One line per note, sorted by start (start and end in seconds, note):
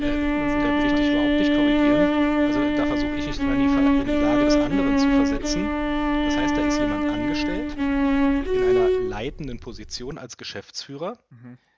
0.00 3.37 D4
3.38 4.05 C#4
4.05 4.70 D4
4.70 5.37 C#4
5.42 7.76 D4
7.76 8.44 C#4
8.45 9.12 F#4